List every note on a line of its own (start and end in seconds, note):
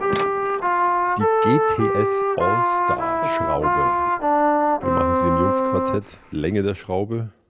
0.00 0.60 G4
0.61 1.19 F4
1.19 1.78 A4
1.78 2.38 G4
2.40 2.98 F4
2.98 3.58 E4
3.62 4.20 F4
4.20 4.80 D4
4.81 6.01 C4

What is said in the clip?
Die GTS All-Star Schraube. Wir machen es wie im Jungsquartett. Länge der Schraube.